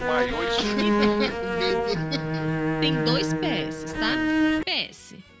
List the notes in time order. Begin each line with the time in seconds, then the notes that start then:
0.00 B3
0.29 A#3
0.61 G#3
1.30 A#3
1.95 D#3
3.94 D#4